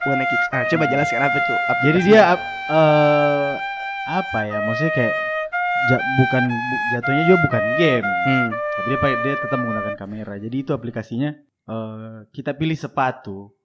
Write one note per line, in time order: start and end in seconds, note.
0.00 0.50 F5
0.51 0.75 D#5
0.75 1.98 F5
1.98 4.48 G5
4.49 5.49 D#5
5.51 5.98 F5
5.98 6.48 G5
6.48 6.98 G#5
7.02 7.50 F5
7.50 8.00 D#5
8.01 8.50 F5
8.50 10.00 D5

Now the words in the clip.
Wanna Kicks. Ah, coba jelaskan apa itu? Jadi dia eh, apa ya? Maksudnya kayak ja- bukan bu- jatuhnya juga bukan game, Hmm. tapi dia dia tetap menggunakan kamera. Jadi itu aplikasinya eh, kita pilih sepatu,